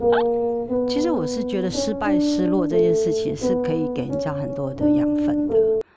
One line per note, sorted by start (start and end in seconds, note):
0.00 0.68 A#3
0.68 1.71 B3
1.74 2.04 C#4
2.04 2.70 D4
2.70 3.38 A3
3.42 4.08 B3
4.08 4.77 C#4
4.80 5.48 D4
5.49 5.81 A3